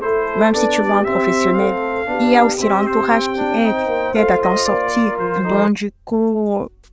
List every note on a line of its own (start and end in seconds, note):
0.00 0.52 A3
0.00 0.52 E4
0.00 0.77 A4
0.00 0.52 C5
0.53 1.05 B3
0.53 1.04 D4
0.53 1.04 D5
0.77 1.55 G4
1.04 2.05 C4
1.04 1.56 C4
1.04 1.53 E5
1.53 2.07 A3
1.53 2.09 A4
1.53 2.57 F5
2.05 2.59 B3
2.05 2.57 D4
2.05 3.65 G4
2.59 3.86 C4
2.59 3.36 C4
2.59 2.86 E5
2.86 3.12 C5
3.12 4.14 G5
3.36 3.62 D4
3.63 4.15 D#4
3.63 4.92 C5
3.86 4.12 A#3
4.14 4.66 A3
4.14 5.43 F4
4.14 4.40 F5
4.42 4.64 D#5
4.64 5.18 A#3
4.64 5.16 D5
4.92 5.43 A#4
5.18 5.68 F3
5.18 5.68 C5
5.43 5.68 D#4
5.43 5.68 A4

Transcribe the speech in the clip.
même si tu vois un professionnel. Il y a aussi l'entourage qui aide, qui t'aide à t'en sortir. Donc, du coup,